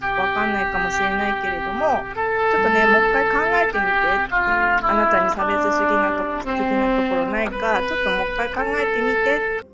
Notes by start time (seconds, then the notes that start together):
0.01 G4
2.15 A4
3.73 G4
4.31 F4
4.81 E4
5.37 D4
6.44 C4
7.51 B4
8.57 A4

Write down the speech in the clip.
分かんないかもしれないけれどもちょっとねもう一回考えてみて。あなたに差別主義なと的なところないかちょっともう一回考えてみて